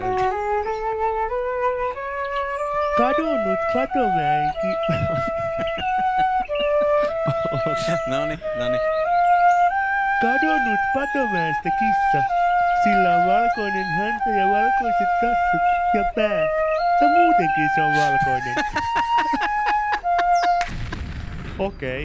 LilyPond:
\new Staff \with { instrumentName = "flute" } { \time 4/4 \tempo 4 = 93 fis'8 gis'8 a'4 b'4 cis''4 | d''4 e''4 fis''4 e''4~ | e''4 fis''4 d''4 e''4~ | e''4 dis''4 f''4 g''4~ |
g''4 gis''4 g''4 f''4~ | f''4 gis''4 g''4 f''4~ | f''4 dis''4 f''4 g''4~ | g''8 gis''8 ais''4 gis''4 f''4 | }